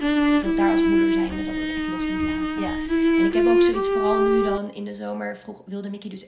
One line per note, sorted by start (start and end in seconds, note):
0.00 0.43 D4
0.44 1.29 E4
1.31 2.89 D#4
2.89 3.31 E4
3.32 3.74 F4
3.74 4.58 G4